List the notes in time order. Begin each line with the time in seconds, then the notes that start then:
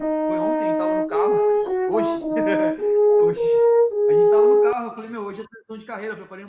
0.00 D#4
1.10 G#4
1.66 F#4
1.92 E4
2.21 D#4
2.78 G#4
3.36 A#4
3.90 G#4